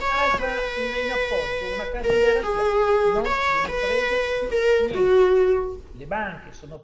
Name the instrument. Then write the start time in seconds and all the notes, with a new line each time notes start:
viola
0.00 C#5
0.38 B4
2.03 A#4
2.43 G#4
3.25 C#5
3.68 B4
4.51 A#4
4.94 F#4